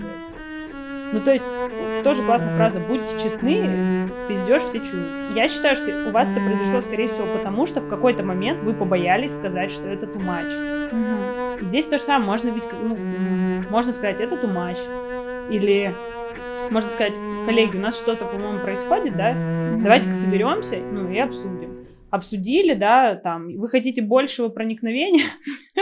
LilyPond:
\new Staff \with { instrumentName = "cello" } { \time 4/4 \tempo 4 = 88 e'8 dis'8 cis'4 b8 a8 gis8 e8 | a4 fis4 b4 cis'4 | d'4 g4 a4 d4~ | d2. d'4 |
b4 ais2 fis4 | b2. ais4 | b8 ais8 gis4 ais4 b4 | e4 fis4 b,2 | }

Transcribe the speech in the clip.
за это. Ну, то есть, тоже классная фраза, будьте честны, пиздешь, все чуют. Я считаю, что у вас это произошло, скорее всего, потому что в какой-то момент вы побоялись сказать, что это too much. Mm-hmm. И здесь то же самое, можно ведь, ну, можно сказать, это too much. Или можно сказать, коллеги, у нас что-то, по-моему, происходит, да, mm-hmm. давайте-ка соберемся, ну, и обсудим обсудили, да, там, вы хотите большего проникновения,